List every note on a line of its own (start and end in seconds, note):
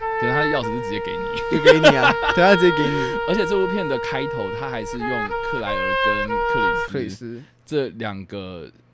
0.00 0.61 A4
0.61 4.99 A#4
4.99 5.29 G#4
5.29 5.61 A#4
5.65 6.28 C5
6.28 6.88 A#4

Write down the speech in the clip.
可是他的钥匙是直接给你，就给你啊， 对，他直接给你。而且这部片的开头他还是用克莱尔跟克里斯克里斯，这两个